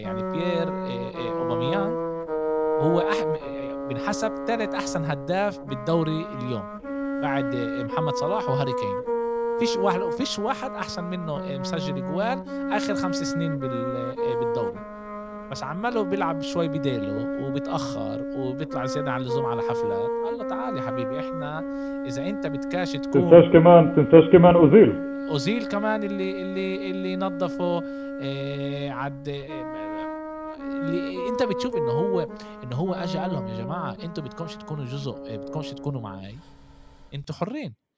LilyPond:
\new Staff \with { instrumentName = "bassoon" } { \time 4/4 \tempo 4 = 53 fis4 e4 dis4 cis4~ | cis4 gis4 cis'4 b4 | ais4 gis4 fis4 cis'4 | c'8 ais8 gis4 cis'2~ |
cis'8 c'8 ais4 c'4 cis'4~ | cis'1~ | cis'2 dis'4 cis'8 b8 | ais8 gis8 fis4 gis4 cis4 | }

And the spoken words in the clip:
يعني بيير آه، آه، اوباميانج هو أح... بنحسب ثالث أحسن هداف بالدوري اليوم. بعد محمد صلاح وهاري كين. فيش واحد فيش واحد أحسن منه مسجل جوال آخر خمس سنين بالدوري. بس عماله بيلعب شوي بديله وبتاخر وبيطلع زيادة عن اللزوم على حفلات. قال له تعال يا حبيبي إحنا إذا أنت بتكاش تكون تنساش كمان تنساش كمان أوزيل. أوزيل كمان اللي اللي اللي نظفه آه عد اللي أنت بتشوف إنه هو إنه هو اجى قال لهم يا جماعة أنتوا بدكمش تكونوا جزء بدكمش تكونوا معي أنتوا حرين.